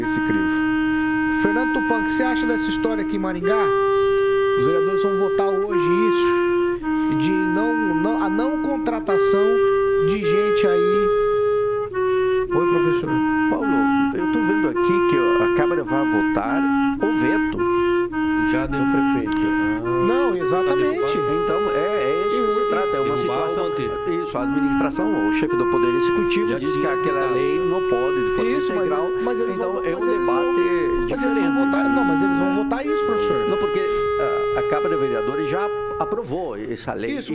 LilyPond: \new Staff \with { instrumentName = "clarinet" } { \time 4/4 \tempo 4 = 53 dis'2. g'4~ | g'4 f'4 dis'2 | g'4 gis'4. fis'8 f'8 dis'8 | cis'8 dis'8 f'4 dis'8 cis'8 dis'8 f'8 |
dis'8 cis'8 dis'8 f'8 fis'8 gis'4.~ | gis'4. cis'8 dis'8 f'4 fis'8~ | fis'2~ fis'8 f'4 cis'8~ | cis'4 gis'2. | }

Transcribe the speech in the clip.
esse crivo. Fernando Tupan, o que você acha dessa história aqui em Maringá? Os vereadores vão votar hoje isso de não, não a não contratação de gente aí. Oi, professor. Paulo, eu estou vendo aqui que a Câmara vai votar o veto já deu prefeito. Ah, não, exatamente. Então, é, é isso que se trata. É uma situação. Isso, a administração, o chefe do Poder Executivo já diz que aquela lei já. não pode de forma isso, integral. Mas, mas então, vão, é um debate vão, diferente. Mas eles vão votar, não, mas eles vão é. votar isso, professor. Não, porque a, a Câmara de Vereadores já aprovou essa lei isso,